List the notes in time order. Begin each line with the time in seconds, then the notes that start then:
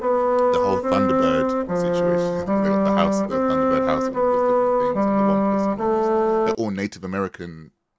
0.00 B3
0.82 C4
1.67 F3
2.46 G3
3.29 C4
4.13 B3
4.94 G3
5.77 A3